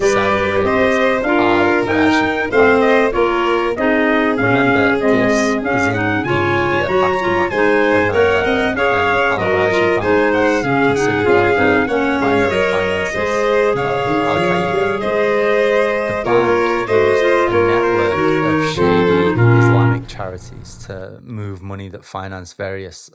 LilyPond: <<
  \new Staff \with { instrumentName = "trumpet" } { \time 4/4 \tempo 4 = 96 d''4 dis''4 f''4 g''4 | f''8 dis''8 cis''4 dis''4 f''4 | dis''4 f''8 fis''8 gis''4 ais''4 | gis''4 fis''4 f''4 dis''4 |
gis''8 fis''8 f''8 fis''8 f''4 fis''8 f''8 | dis''2 f''2 | dis''2 cis''4 dis''4 | cis''8 c''8 cis''4 c''4 ais'4 | }
  \new Staff \with { instrumentName = "violin" } { \time 4/4 b'4 c''4 ais'2 | c''4 ais'4 gis'2~ | gis'2 cis''2 | c''4 cis''8 dis''8 cis''4 ais'4 |
c''4 gis'2 cis''4~ | cis''4 c''4 cis''2 | c''2 ais'4 c''4 | ais'2 a'4 f'4 | }
  \new Staff \with { instrumentName = "clarinet" } { \time 4/4 g'2 f'4 dis'4 | c'4 f'4 dis'4 cis'4 | gis4 cis'8 dis'8 f'4 fis'8 f'8 | dis'4 ais'4 gis'4 fis'8 f'8 |
dis'4 cis'8 dis'8 f'8 dis'8 cis'4 | ais'4 gis'2.~ | gis'2 f'4 fis'8 f'8~ | f'4 fis'8 dis'8 c'8 cis'16 dis'16 cis'4 | }
  \new Staff \with { instrumentName = "tuba" } { \time 4/4 g4 c'4 d'4 dis'4 | a4 ais4 c'4 cis'4 | c'4 cis'4 cis4 fis4 | gis4 ais8 c'8 cis'4 fis4 |
gis4 cis4 cis'8 c'8 ais8 gis8 | fis4 gis4 cis8 dis8 f8 g8 | gis2 ais4 a4 | ais4 dis4 f4 ais,4 | }
>>